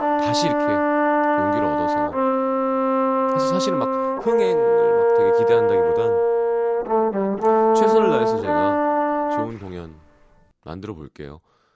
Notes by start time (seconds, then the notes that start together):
0.00 D4
2.11 C4
4.22 A#3
6.86 A3
7.11 G3
7.38 A3
8.44 D4